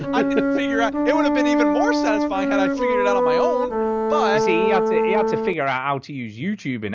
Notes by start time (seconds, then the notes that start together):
0.00 C#4
0.92 D4
2.30 C#4
2.76 B3
3.69 A3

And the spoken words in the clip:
I didn't figure out. It would have been even more satisfying had I figured it out on my own. You see, he had to he had to figure out how to use YouTube and